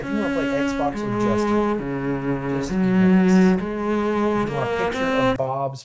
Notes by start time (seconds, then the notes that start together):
0.02 C#4
0.93 G#3
1.79 C#3
2.69 F#3
3.59 G#3
4.47 A#3
4.93 C4